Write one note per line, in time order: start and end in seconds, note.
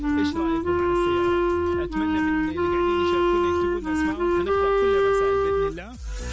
0.00 0.32 D4
0.32 0.63 E4
0.63 1.88 F4
1.88 2.52 D#4
2.53 3.81 F4
3.81 4.13 D#4
4.16 4.44 F4
4.44 5.72 G4